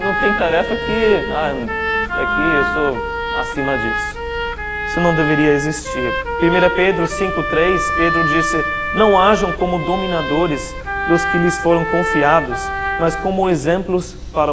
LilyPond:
\new Staff \with { instrumentName = "oboe" } { \time 4/4 \tempo 4 = 144 gis'4 ais'2. | a'4 f'2 ais'4~ | ais'8 gis'4. ais'4 gis'4~ | gis'2 c''4 ais'4~ |
ais'8 a'8 d''2.~ | d''2. c''4~ | c''2 g'2 | a'2 g'2 | }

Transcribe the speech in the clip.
não tem tarefa que, ah, isso daqui eu sou acima disso. Isso não deveria existir. 1 Pedro 5,3, Pedro disse: Não hajam como dominadores dos que lhes foram confiados, mas como exemplos para